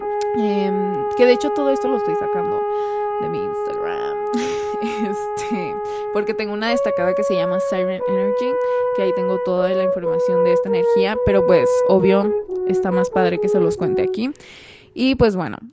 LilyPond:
\new Staff \with { instrumentName = "horn" } { \time 4/4 \tempo 4 = 135 gis'1~ | gis'1~ | gis'1~ | gis'2. cis''4~ |
cis''2 b'2~ | b'4. cis''4 b'4. | ais'4 b'2 ais'8 gis'8 | fis'4 b'8 a'8 gis'4 fis'4 | }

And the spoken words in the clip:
em, que de hecho todo esto lo estoy sacando de mi Instagram. Este, porque tengo una destacada que se llama Siren Energy, que ahí tengo toda la información de esta energía, pero pues obvio está más padre que se los cuente aquí. Y pues bueno,